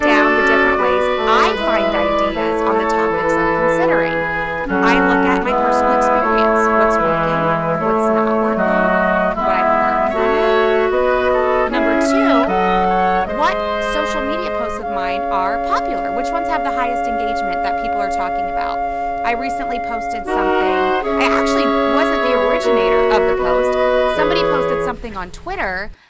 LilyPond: <<
  \new Staff \with { instrumentName = "flute" } { \time 4/4 \tempo 4 = 77 d''2 e''8 d''8 cis''4 | b'2 a'4 b'4 | cis''4 b'4 cis''4 dis''4 | e''2 dis''4 e''4 |
fis''4 dis''2 f''4~ | f''1~ | f''2 fis''4 e''4~ | e''2 dis''4 cis''4 | }
  \new Staff \with { instrumentName = "oboe" } { \time 4/4 a'4 b'2~ b'8 a'8~ | a'4 gis'4 fis'4 e'4~ | e'2. fis'4 | e'4 cis''4 b'8 a'8 gis'8 e''8 |
dis''8 cis''8 c''2 cis''4~ | cis''1~ | cis''2 ais'8 c''8 cis''4~ | cis''2 b'2 | }
  \new Staff \with { instrumentName = "clarinet" } { \time 4/4 fis'2 e'2~ | e'2 cis'4 b4 | a4 e4 a2 | b4 fis'2 e'8 cis'8 |
a'4 gis'2.~ | gis'1~ | gis'2 fis'4 gis'4~ | gis'4 fis'2 gis'4 | }
  \new Staff \with { instrumentName = "bassoon" } { \time 4/4 d'8 cis'8 b8 a8 gis4 a4 | e2 fis4 gis4 | a4 gis4 a4 fis4 | gis4 a4 b4 cis'4 |
fis4 gis2 cis'4~ | cis'1~ | cis'2 dis'4 cis'4~ | cis'8 b8 ais4 b4 e4 | }
>>